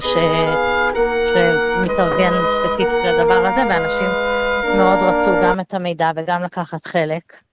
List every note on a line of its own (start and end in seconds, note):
0.00 0.93 B3
0.00 4.62 D#4
0.00 0.93 G#4
0.00 0.45 D#5
0.45 0.92 F5
0.93 1.86 A#3
0.93 1.85 A#4
0.93 1.86 F#5
1.86 2.78 G#3
1.86 2.77 B4
1.86 2.78 D#5
2.77 3.70 A#3
2.77 3.69 A#4
2.77 3.25 F#5
3.27 5.54 F5
3.70 4.62 G#3
3.70 4.62 B4
4.62 5.54 A#3
4.62 5.54 D4
4.62 5.54 A#4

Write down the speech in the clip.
ש, שמתארגן ספציפית לדבר הזה, ואנשים מאוד רצו גם את המידע וגם לקחת חלק.